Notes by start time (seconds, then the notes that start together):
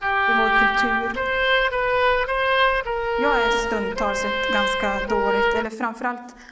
0.01 G4
1.15 C5
1.71 B4
2.27 C5
2.85 A#4
3.95 C5
5.07 A#4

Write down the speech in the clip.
i vår kultur. Jag är stundtals ett ganska dåligt, eller framförallt